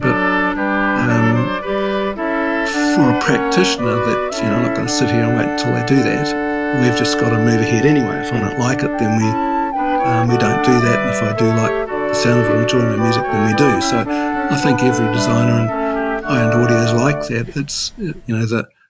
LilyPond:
<<
  \new Staff \with { instrumentName = "flute" } { \time 4/4 \tempo 4 = 111 d''4 b'4 d''2 | e''4 fis''2 d''4 | e''4 fis''2.~ | fis''1~ |
fis''8 g''8 a''4 g''4 fis''4 | e''2 d''2 | g''2 fis''2 | e''2 d''2 | }
  \new Staff \with { instrumentName = "oboe" } { \time 4/4 a'4 g'4 a'8 c''8 b'4 | a'4. b'8 cis''4 b'4 | a'1~ | a'1~ |
a'2 b'8 cis''8 d''4~ | d''4 cis''4 a'2 | d''8 cis''8 d''8 e''8 a'4 b'4~ | b'4 a'8 g'8 fis'2 | }
  \new Staff \with { instrumentName = "clarinet" } { \time 4/4 d'2. g'4 | e'4 d'4 cis'4 fis'4 | e'4 d'2.~ | d'1~ |
d'4 e'4 d'8 e'8 fis'8 d'8 | b'4 a'8 g'8 fis'2~ | fis'4 e'4 d'2~ | d'4 cis'4 a2 | }
  \new Staff \with { instrumentName = "bassoon" } { \time 4/4 fis4 g4 fis4 g4 | cis'4 d'4 ais4 b4 | cis'4 d'2 d4~ | d1 |
d'4 cis'4 b4 a4 | g4 a4 d4 d'8 cis'8 | b8 a8 b8 cis'8 d'8 cis'8 b8 a8 | g4 a4 d2 | }
>>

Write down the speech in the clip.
But um, for a practitioner that, you know, I'm not going to sit here and wait until they do that. We've just got to move ahead anyway. If I don't like it, then we um, we don't do that. And if I do like the sound of it, enjoy my music, than we do. So I think every designer and high-end audio is like that. It's, you know, the,